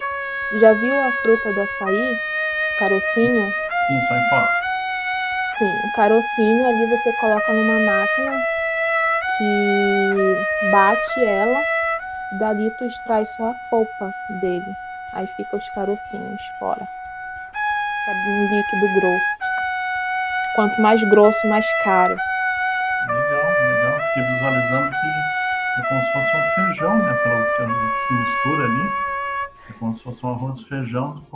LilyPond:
\new Staff \with { instrumentName = "trumpet" } { \time 4/4 \tempo 4 = 65 cis''2 dis''2 | f''4 fis''4 gis''2 | dis''4 e''4 fis''4 dis''4 | e''4 fis''2.~ |
fis''2. gis''4~ | gis''4 fis''2 e''4 | fis''4 d''4 e''4 fis''4 | e''4 d''4 cis''2 | }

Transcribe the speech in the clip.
Já viu a fruta do açaí? Carocinho? Sim, só em foto. Sim, o carocinho ali você coloca numa máquina que bate ela, dali tu extrai só a polpa dele. Aí fica os carocinhos fora. Fica um líquido grosso. Quanto mais grosso, mais caro. Legal, legal. Fiquei visualizando que é como se fosse um feijão, né? Pelo que, se mistura ali. É como se fosse um arroz e feijão,